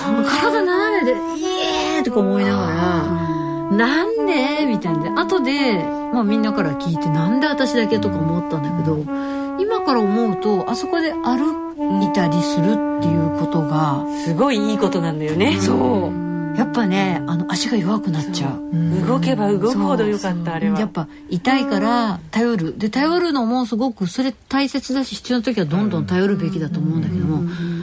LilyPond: \new Staff \with { instrumentName = "saxophone" } { \time 4/4 \tempo 4 = 87 cis'8 d'8 e'4 fis'4 b4 | e'2 d'4 e'4 | d'4 cis'4 d'2~ | d'4 cis'4 fis'2 |
e'4 d'2.~ | d'4 cis'4 d'2~ | d'1~ | d'2. cis'4 | }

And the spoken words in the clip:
体斜めで「イエー!」とか思いながら「なんで?」みたいなで後で、まあ、みんなから聞いて「なんで私だけ?」とか思ったんだけど、うん、今から思うとあそこで歩いたりするっていうことが、うん、すごいいいことなんだよね。そうやっぱね、あの足が弱くなっちゃう。動けば動くほどよかったあれは。やっぱ痛いから頼る。で頼るのもすごくそれ大切だし必要な時はどんどん頼るべきだと思うんだけども、